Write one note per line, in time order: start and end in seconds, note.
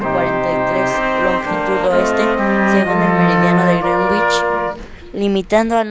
0.00 0.95 C3
0.00 1.44 D#4
0.00 1.89 G4
0.00 1.90 C5
0.96 1.44 C4
1.44 1.91 A#3
1.44 1.89 D4
1.89 2.38 A3
1.89 2.84 C4
1.89 2.37 F4
1.89 3.81 D#5
2.38 2.86 G3
2.38 2.86 G4
2.84 3.81 F3
2.84 4.74 F4
2.84 3.82 A4
3.81 4.77 A#3
3.81 4.77 A#4
3.81 4.76 D5